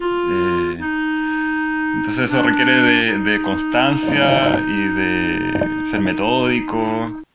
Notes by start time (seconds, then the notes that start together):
0.00 F4
0.78 D#4
2.27 D4
3.04 D#4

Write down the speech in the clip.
Eh, entonces eso requiere de, constancia y de ser metódico.